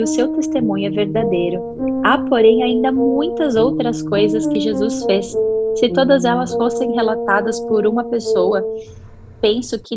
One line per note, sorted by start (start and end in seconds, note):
0.00 0.57 D#4
0.57 1.16 D#3
1.17 1.76 A#3
1.78 2.36 C4
2.36 2.94 A3
2.96 3.55 A#3
3.55 4.13 D#3
4.13 4.42 D#4
4.42 4.71 D4
4.72 5.01 C4
5.01 5.30 A#3
5.32 5.88 A3
5.88 6.47 F3
6.49 8.23 A#3
8.23 8.82 A3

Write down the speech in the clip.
o seu testemunho é verdadeiro. Há, porém, ainda muitas outras coisas que Jesus fez se todas elas fossem relatadas por uma pessoa, penso que